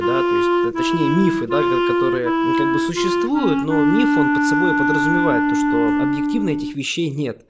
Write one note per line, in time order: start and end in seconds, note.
0.00 0.72 F4
0.72 1.45 E4
1.48 2.21 F4
2.22 2.92 E4
2.92 3.29 F4
3.30 3.66 C#4
3.66 6.74 D4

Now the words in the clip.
да, то есть, точнее, мифы, да, которые как бы существуют, но миф он под собой подразумевает то, что объективно этих вещей нет.